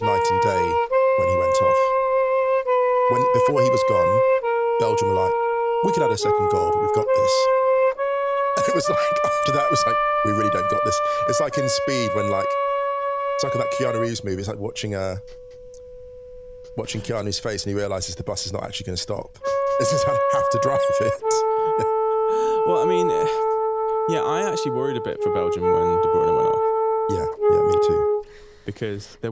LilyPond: \new Staff \with { instrumentName = "saxophone" } { \time 4/4 \tempo 4 = 68 ais'4 c''2 b'4 | c''4 ais'2 gis'4 | c''4 cis''4 d''2~ | d''4 cis''2. |
b'1~ | b'2 cis''2 | a'1~ | a'8 gis'8 a'2 gis'4 | }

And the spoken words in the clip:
night and day when he went off. When before he was gone, Belgium were like, we could add a second goal, but we've got this. And it was like after that, it was like we really don't got this. It's like in Speed when like it's like on that Keanu Reeves movie. It's like watching a watching Keanu's face, and he realizes the bus is not actually going to stop. It's just I have to drive it. well, I mean, yeah, I actually worried a bit for Belgium when De Bruyne went off. Yeah, yeah, me too. because there